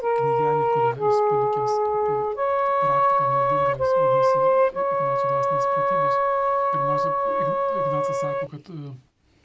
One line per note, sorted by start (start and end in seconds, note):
0.00 0.94 A#4
0.95 2.34 G#4
2.34 3.75 C#5
3.78 4.71 C5
4.72 8.47 C#5